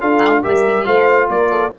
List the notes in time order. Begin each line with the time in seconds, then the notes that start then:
0.00 D4 F4 A4 F5
0.42 G3 G4 A#4 E5
0.84 A3 F4 C5 F5
1.29 A#3 A#4 D5
1.50 A4